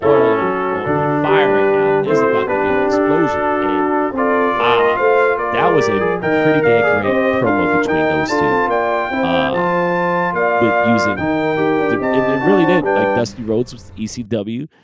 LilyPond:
<<
  \new Staff \with { instrumentName = "trumpet" } { \time 4/4 \tempo 4 = 145 a'2. b'4~ | b'4 c''4 b'4 a'4~ | a'2 d''4. dis''8 | f''4 d''2 g''4 |
f''4 dis''4 f''4 g''4 | a''4 g''2 a''4~ | a''4 f''2 g''4~ | g''4 a''2 g''4 | }
  \new Staff \with { instrumentName = "horn" } { \time 4/4 e'4 fis'2 g'4~ | g'4 e'8 fis'8 g'2 | fis'2 a'4 ais'4 | c''4 ais'2 dis''4 |
d''4 c''4 ais'2 | a'4 d''4 c''2~ | c''4 d''2 ais'4~ | ais'4 dis''4 d''8 c''8 b'4 | }
  \new Staff \with { instrumentName = "trombone" } { \time 4/4 cis'2 d'2~ | d'4 c'4 d'2~ | d'2 f'2~ | f'2 g'8 gis'8 ais'4~ |
ais'8 gis'8 g'4 f'4 dis'4 | f'2 e'4 f'4~ | f'2. dis'4 | g'2 fis'4 d'4 | }
  \new Staff \with { instrumentName = "tuba" } { \time 4/4 a4 fis4 d4 g4~ | g4 a4 b8 c'8 d'4~ | d'2 c'4 ais4 | a4 ais8 gis8 g8 f8 dis4 |
ais4 c'4 d'4 dis'4 | d'8 c'8 ais4 c'4 f4~ | f4 ais2 dis4 | dis'8 d'8 c'4 d'4 g4 | }
>>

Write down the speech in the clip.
oil on, on on fire right now. Is about to be an explosion, and uh that was a pretty damn great promo between those two. Uh, with using and it really did. Like Dusty Rhodes was ECW,